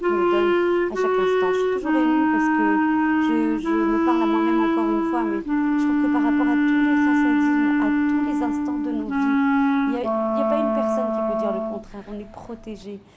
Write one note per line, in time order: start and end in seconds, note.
0.00 0.91 F4
0.92 1.81 F#4
1.81 3.61 D#4
3.61 5.43 E4
5.44 9.07 D4
9.07 9.98 C#4
10.01 11.83 A3